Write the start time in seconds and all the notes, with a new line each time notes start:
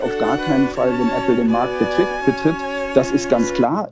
0.00 D4 F#4 A4 F#5
0.37 B4
0.74 C#4 C#5 A5
1.46 B3 D5 G#5
2.20 C#4 C#5
2.93 F4
3.30 B4